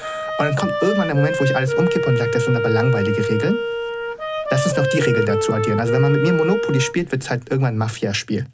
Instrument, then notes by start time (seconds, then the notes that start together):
clarinet
0.00 D#5
0.56 D5
1.13 C5
1.67 A#4
4.17 D#5
4.45 D5
4.72 C5
4.99 A#4
5.26 A4
5.83 A#4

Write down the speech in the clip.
Und dann kommt irgendwann der Moment, wo ich alles umkippe und sage, das sind aber langweilige Regeln. Lass uns noch die Regeln dazu addieren. Also wenn man mit mir Monopoly spielt, wird es halt irgendwann ein Mafia-Spiel.